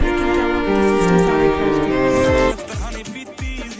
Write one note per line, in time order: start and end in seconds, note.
0.00 0.62 A#3
0.00 1.27 D4
0.00 0.64 F4
0.00 1.90 A#4
0.64 0.98 G3
0.64 2.23 G4
0.99 1.27 F3
1.27 1.59 D#3
1.27 2.51 D#4
1.60 1.90 D3
1.90 2.51 C3
1.90 2.51 C5
2.23 2.51 A4